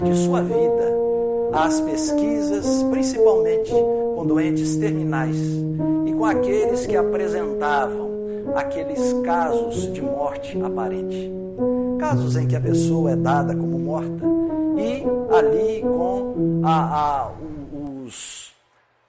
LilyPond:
\new Staff \with { instrumentName = "tuba" } { \time 4/4 \tempo 4 = 114 f4 ais2 dis'4 | d'4 c'4 a4 ais4 | dis2. dis'4 | b8 ais16 b16 gis2. |
cis'4 b4 ais8 fis8 cis'4 | fis2 b4 b,4 | e2. e'8 dis'8 | cis'8 b8 a4 b4 e4 | }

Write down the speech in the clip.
de sua vida às pesquisas, principalmente com doentes terminais e com aqueles que apresentavam aqueles casos de morte aparente. Casos em que a pessoa é dada como morta e ali com a, a, os,